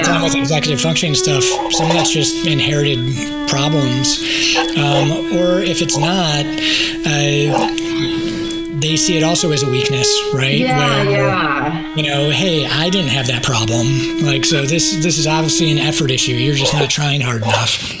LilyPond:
\new Staff \with { instrumentName = "viola" } { \time 4/4 \tempo 4 = 115 cis'4 b4 fis'4 e'4~ | e'2 d'2 | e'1 | dis'4 e'2.~ |
e'4 dis'4 gis'2 | dis'1~ | dis'2 e'2 | dis'4 e'2 dis'4 | }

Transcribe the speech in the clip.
of time with executive functioning stuff, some of that's just inherited problems, um, or if it's not. Uh, they see it also as a weakness, right? Yeah, Where, yeah. You know, hey, I didn't have that problem. Like, so this this is obviously an effort issue. You're just not trying hard enough.